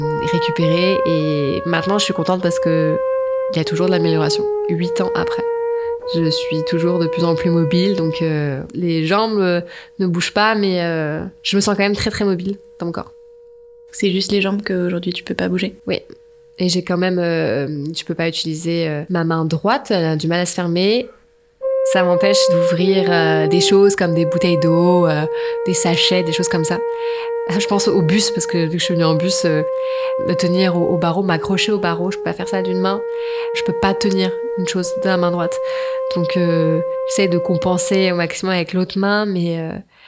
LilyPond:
\new Staff \with { instrumentName = "horn" } { \time 4/4 \tempo 4 = 50 ais'8 c''8 cis''4 c''4 gis'4 | ais'4 b'2 ais'4~ | ais'1~ | ais'1~ |
ais'2 c''4 g'4 | c''4 ais'2. | c''2 gis'4 ais'4~ | ais'4 c''2. | }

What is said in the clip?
récupérer. Et maintenant, je suis contente parce que il y a toujours de l'amélioration, huit ans après. Je suis toujours de plus en plus mobile, donc euh, les jambes euh, ne bougent pas, mais euh, je me sens quand même très très mobile dans mon corps. C'est juste les jambes qu'aujourd'hui tu peux pas bouger Oui. Et j'ai quand même, je peux pas utiliser ma main droite, elle a du mal à se fermer. Ça m'empêche d'ouvrir des choses comme des bouteilles d'eau, des sachets, des choses comme ça. Je pense au bus parce que vu que je suis venue en bus, me tenir au, au barreau, m'accrocher au barreau, je peux pas faire ça d'une main. Je peux pas tenir une chose de la main droite. Donc euh, j'essaie de compenser au maximum avec l'autre main, mais euh,